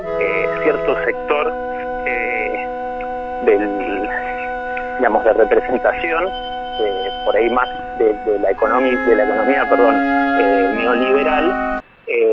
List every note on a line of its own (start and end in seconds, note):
0.00 1.08 E3
0.00 1.08 G#4
0.00 8.56 B4
0.00 1.07 E5
1.08 8.58 B3
1.08 9.65 D#4
1.08 8.59 F#5
8.56 9.64 C4
8.56 11.24 G#4
8.56 9.13 G#5
9.18 9.66 F#5
9.64 10.71 C#4
9.64 10.74 C#4
9.64 10.73 F5
10.73 11.80 G#3
10.73 11.80 C4
10.73 11.80 D#5
11.27 11.80 F#4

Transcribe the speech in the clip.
eh, cierto sector eh, del digamos de representación eh, por ahí más de, la economía de la economía perdón neoliberal